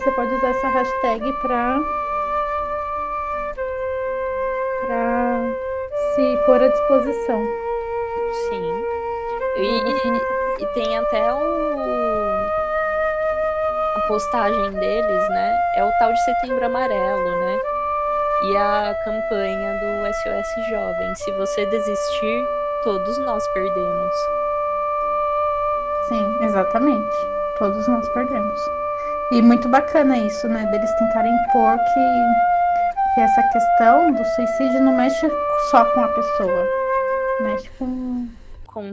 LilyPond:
\new Staff \with { instrumentName = "flute" } { \time 4/4 \tempo 4 = 51 c''4 d''2 c''4~ | c''4 d''4 ais'2 | c''4 d''4 dis''2 | d''8 dis''8 f''4 c''4 d''4 |
e''2 d''2~ | d''1~ | d''2 e''8 f''16 g''16 f''4 | g''8 f''8 e''4 d''4 c''4 | }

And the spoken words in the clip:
você pode usar essa hashtag para para se pôr à disposição. Sim. E, e tem até o a postagem deles, né? É o tal de Setembro Amarelo, né? E a campanha do SOS Jovem. Se você desistir, todos nós perdemos. Sim, exatamente. Todos nós perdemos. E muito bacana isso, né? Deles tentarem impor que, que essa questão do suicídio não mexe só com a pessoa. Mexe com. Com